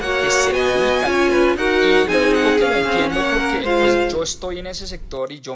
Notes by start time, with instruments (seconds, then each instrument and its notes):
0.00 cello A#3, viola F#4, violin C#5 F#5
0.51 cello B3, violin D#5 G#5
1.05 cello C#4, viola F4, violin C#5
1.30 violin B4
1.55 cello D#4, viola F#4, violin A#4 F#5
2.06 cello C4, viola D#4, violin G#4 G#5
2.33 violin F#5
2.59 viola C#4, cello C#4, violin F5
2.85 cello C4
3.09 cello A#3, violin C#5 F#5
3.37 violin A#4
3.62 cello G#3, viola F4, violin C5 F5